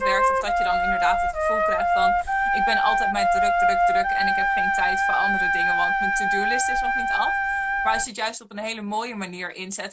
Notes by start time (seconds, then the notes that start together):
0.00 C5
0.45 F5
1.33 D#5
1.77 F5
2.26 G5
3.14 F5
4.03 G5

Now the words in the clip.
werkt. Of dat je dan inderdaad het gevoel krijgt van ik ben altijd met druk, druk, druk en ik heb geen tijd voor andere dingen, want mijn to-do-list is nog niet af. Maar als je het juist op een hele mooie manier inzet.